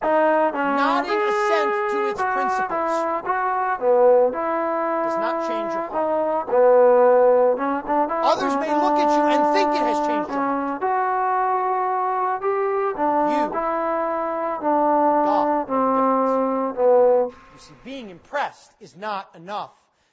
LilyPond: \new Staff \with { instrumentName = "trombone" } { \time 4/4 \tempo 4 = 111 dis'4 cis'4 gis'2 | fis'4 e'4 fis'4 b4 | e'2. dis'4 | b2 cis'8 d'8 e'8 cis'8 |
d'2. cis'4 | fis'2. g'4 | d'4 e'2 d'4~ | d'4 c'2 b4 | }